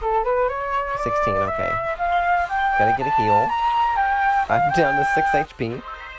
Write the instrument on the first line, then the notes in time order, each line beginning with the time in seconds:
flute
0.01 A4
0.23 B4
0.48 C#5
0.97 D5
1.47 E5
1.98 F5
2.48 G5
3.00 A5
3.49 A#5
3.95 G5
4.48 F5
4.69 G5